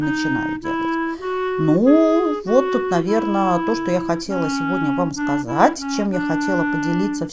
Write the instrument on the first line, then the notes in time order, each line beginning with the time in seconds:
clarinet
0.00 D#4
0.60 E4
1.17 F#4
1.83 G#4
2.43 F#4
3.03 E4
4.26 C#4
5.14 D4
5.44 E4
5.77 C#4
6.09 D4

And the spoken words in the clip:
начинаю делать. Ну, вот тут, наверное, то, что я хотела сегодня вам сказать, чем я хотела поделиться в